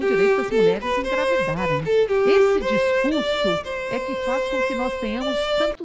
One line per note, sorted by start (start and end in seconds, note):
0.00 0.50 G4
0.50 0.76 A4
0.81 1.03 B4
1.03 1.56 C5
1.56 1.82 B4
1.85 2.08 A4
2.08 2.60 G4
2.60 3.11 C5
3.11 3.63 D5
3.64 5.20 C5
5.20 5.72 D5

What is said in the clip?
o direito das mulheres engravidarem. Esse discurso é que faz com que nós tenhamos tanto